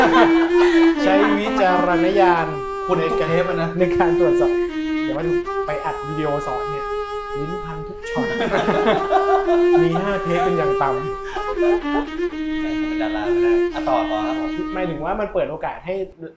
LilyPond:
\new Staff \with { instrumentName = "viola" } { \time 4/4 \tempo 4 = 127 e'4 f'8 e'8 d'4 c'8 d'8 | e'8 f'8 g'2. | f'2 dis'4 f'8 g'8 | gis'1~ |
gis'4 ais'4 gis'4 g'4 | f'4 g'2. | gis'8 f'8 d'8 dis'16 f'16 dis'2 | f'4 dis'2. | }